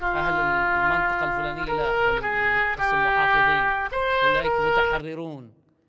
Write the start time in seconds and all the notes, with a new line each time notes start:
0.00 F4
1.67 A#4
2.21 G#4
2.78 G4
3.91 C5
4.43 A#4